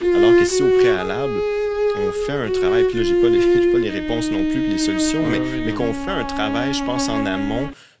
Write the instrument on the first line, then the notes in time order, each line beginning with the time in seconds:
viola
0.00 F4
0.48 F#4
0.97 G#4
2.45 F#4
2.92 F4
3.88 D#4
5.78 C#4